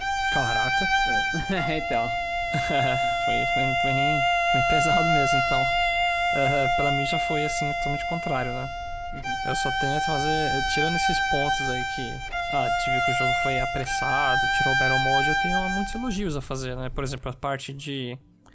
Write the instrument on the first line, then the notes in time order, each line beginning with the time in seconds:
violin
0.00 G5
1.56 F5
9.22 G5
12.31 F5
13.85 G5